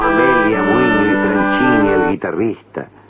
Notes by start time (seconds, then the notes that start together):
0.00 E3 E4 G4 B4
0.50 F#3 D4 A4 D5
1.07 G3 B4
1.34 G4
1.59 D3 A4
1.85 F#4